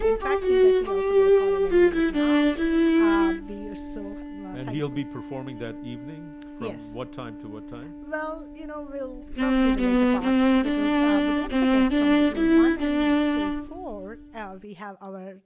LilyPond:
\new Staff \with { instrumentName = "viola" } { \time 4/4 \tempo 4 = 141 a'8 g'8 fis'4 g'2 | f'8 e'8 d'4 e'2 | d'1~ | d'1~ |
d'1~ | d'2 c'4 b4 | c'4 d'2 c'4 | d'4 e'4 d'2 | }